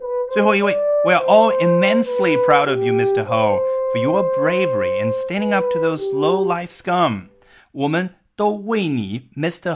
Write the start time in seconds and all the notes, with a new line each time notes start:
0.00 B4
0.27 C5
0.59 D5
1.16 C5
2.05 B4
2.65 G4
3.26 C5
5.37 B4
5.97 G4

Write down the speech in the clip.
最后一位，We are all immensely proud of you, Mr. Ho, for your bravery in standing up to those low life scum。我们都为你，Mr.